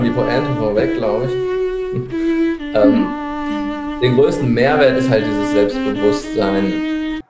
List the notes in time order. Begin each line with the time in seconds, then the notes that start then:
0.00 D4
0.76 E4
1.03 F#4
2.11 E4
2.58 D4
4.65 C4
5.18 D4
5.70 C4
5.95 D4
6.23 D#4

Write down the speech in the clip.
die Pointe vorweg, glaube ich. ähm, mhm. Den größten Mehrwert ist halt dieses Selbstbewusstsein,